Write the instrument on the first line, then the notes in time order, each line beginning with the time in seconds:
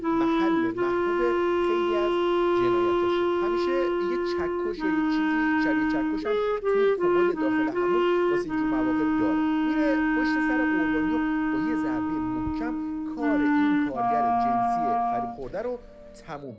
clarinet
0.00 E4
0.74 F4
4.77 D#4
6.22 G#4
6.62 G4
6.97 F4
7.33 D#4
7.71 F4
8.45 D#4
13.18 D4
13.92 A#3